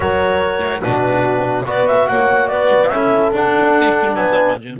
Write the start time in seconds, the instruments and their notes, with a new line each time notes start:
0.00 double bass F#3, trombone F#4, horn A#4, clarinet C#5
0.81 double bass B2, trombone D4, horn F#4, clarinet B4
1.64 double bass B3, trombone F#4, horn B4, clarinet D5
1.87 clarinet E5
2.07 double bass A#3, horn C#5, clarinet F#5
2.47 double bass B3, horn B4, clarinet D5
2.88 double bass C#4, trombone E4, horn A4, clarinet E5
3.32 double bass D4, trombone D4, clarinet F#5
4.15 double bass B3, horn B4, clarinet G#5